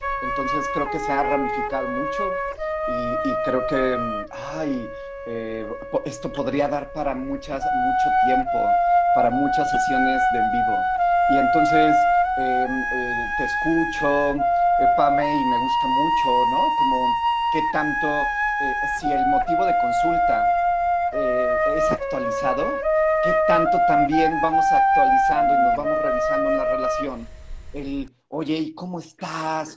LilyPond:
\new Staff \with { instrumentName = "flute" } { \time 4/4 \tempo 4 = 71 cis''4 gis'4 cis''4 dis''4~ | dis''4 cis''2.~ | cis''4 fis''4 f''4 fis''4~ | fis''4 f''4. fis''8 gis''4~ |
gis''4 f''4 ais''2~ | ais''4 gis''4. fis''8 f''4~ | f''4 dis''4 cis''4 dis''4 | f''8 g''16 gis''16 g''4 f''8 dis''4. | }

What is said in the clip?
Entonces creo que se ha ramificado mucho y, creo que, ay, eh, esto podría dar para muchas, mucho tiempo, para muchas sesiones de en vivo. Y entonces em, eh, te escucho, eh, Pame, y me gusta mucho, ¿no? Como qué tanto, eh, si el motivo de consulta es actualizado, qué tanto también vamos actualizando y nos vamos revisando en la relación. El, oye, ¿y cómo estás?